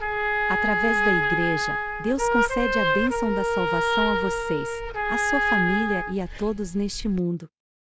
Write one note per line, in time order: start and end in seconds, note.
0.00 2.14 G#4
2.17 2.48 A#4
2.49 3.10 C5
3.10 4.94 A#4
4.94 6.16 G#4